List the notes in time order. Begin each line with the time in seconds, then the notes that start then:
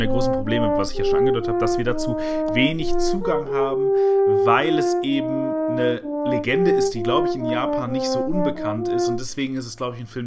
0.00 C4
0.44 D4
0.94 G4
1.38 F4
1.83 D#4
2.78 F4
3.21 A#4
3.45 G#4
3.67 G4
4.59 F4
5.05 D#4
6.02 D4
6.46 G4
6.94 F4
7.38 D#4
7.60 D4
7.85 C4
8.31 D4
8.54 D#4
8.77 F4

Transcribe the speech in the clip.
der großen Probleme, was ich ja schon angedeutet habe, dass wir dazu wenig Zugang haben, weil es eben eine Legende ist, die, glaube ich, in Japan nicht so unbekannt ist. Und deswegen ist es, glaube ich, ein Film,